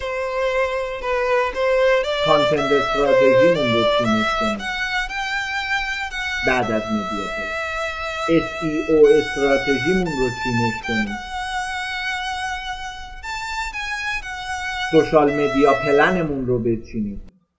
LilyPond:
\new Staff \with { instrumentName = "violin" } { \time 4/4 \tempo 4 = 118 c''2 b'4 c''4 | d''4 e''4 c''4 d''4 | e''4 fis''4 g''2 | fis''4 e''2.~ |
e''4.~ e''16 fis''2 a''16~ | a''4~ a''16 g''8 fis''2~ fis''16~ | fis''2 a''4 gis''4 | fis''2 e''2 | }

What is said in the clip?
content strategy مون رو چینش کنیم. بعد از media plan. SEO strategy مون رو چینش کنیم. social media plan مون رو بچینیم.